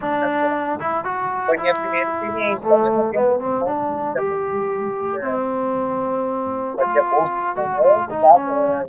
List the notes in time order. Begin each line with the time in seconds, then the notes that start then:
0.01 D4
0.79 E4
1.04 F#4
1.57 E4
2.63 A3
3.14 B3
3.39 C4
3.65 D4
4.17 G4
5.21 C4
6.80 F4
7.56 F#4
7.83 F4
8.09 D#4
8.34 C#4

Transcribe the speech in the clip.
comunicação. Foi minha primeira experiência. Ao mesmo tempo, eu fiz bolsa de comunicação científica, fazia bolsa de manhã, estudava uh,